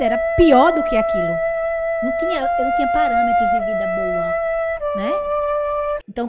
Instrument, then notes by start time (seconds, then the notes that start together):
flute
0.00 E5
2.41 F5
3.59 E5
4.79 D5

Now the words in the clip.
era pior do que aquilo. Não tinha, eu não tinha parâmetros de vida boa, né? Então,